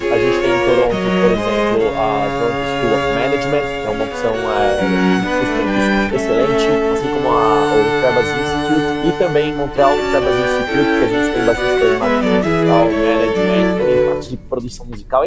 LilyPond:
<<
  \new Staff \with { instrumentName = "violin" } { \time 4/4 \tempo 4 = 135 cis''2 dis''2 | f''1~ | f''4.~ f''16 fis''2~ fis''16~ | fis''8. g''4 e''2 fis''16~ |
fis''1~ | fis''2 a''4 g''4~ | g''4 fis''2 e''8 d''8 | e''8 d''8 cis''4 d''4 b'4 | }
  \new Staff \with { instrumentName = "violin" } { \time 4/4 gis'4 ais'8 c''8 cis''4 c''4 | cis''1~ | cis''2~ cis''8. ais'4 b'16~ | b'4.~ b'16 a'2~ a'16~ |
a'1~ | a'2 d''2 | a'2 d''8 cis''8 b'8 a'8 | gis'4 a'2. | }
  \new Staff \with { instrumentName = "viola" } { \time 4/4 f'2 ais'4 gis'4~ | gis'1~ | gis'4.~ gis'16 fis'4 cis'4 d'16~ | d'4.~ d'16 cis'2 d'16~ |
d'1~ | d'2 fis'2 | e'4 d'8 e'8 fis'4 b4 | e'2 d'8 e'8 fis'4 | }
  \new Staff \with { instrumentName = "cello" } { \time 4/4 cis'8 c'8 ais4 fis4 gis4 | cis1~ | cis8. cis'8 b8 ais4 fis4 b16~ | b16 a8 g4 a2 d16~ |
d1~ | d2 d'8 cis'8 b4 | cis'4 d'8 cis'8 b8 a8 gis8 fis8 | e4 a4 fis4 d4 | }
>>